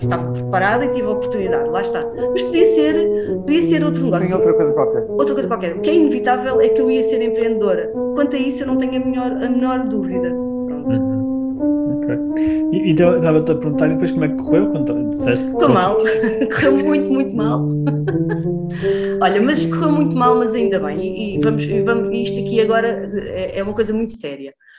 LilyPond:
\new Staff \with { instrumentName = "tuba" } { \time 4/4 \tempo 4 = 83 b,4 b4 ais4 b8 a8 | gis8 fis8 e4 a4 gis8 fis8 | gis4 a2 b4 | c'2 b4 c'4 |
d'4 dis'4 b4 c'4 | d'4 c'8 ais8 a4 g4 | d4 e8 f8 g4 e4 | a8 g8 fis8 d8 g2 | }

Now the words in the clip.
Estava preparada e tive a oportunidade, lá está. Mas podia ser, podia ser outro negócio. Sim, outra coisa qualquer. Outra coisa qualquer. O que é inevitável é que eu ia ser empreendedora. Quanto a isso, eu não tenho a menor, a menor dúvida. Pronto. Uhum. Ok. E, então, estava-te a perguntar e depois como é que correu? Quando disseste que correu mal. correu muito, muito mal. Olha, mas correu muito mal, mas ainda bem. E, e vamos, e vamos, isto aqui agora é, é uma coisa muito séria.